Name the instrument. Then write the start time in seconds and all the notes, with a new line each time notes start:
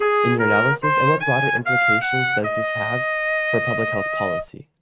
trumpet
0.00 G#4
0.39 A#4
0.82 C5
1.20 G#5
1.65 F5
2.01 F#5
2.43 D#5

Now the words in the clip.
in your analysis, and what broader implications does this have for public health policy?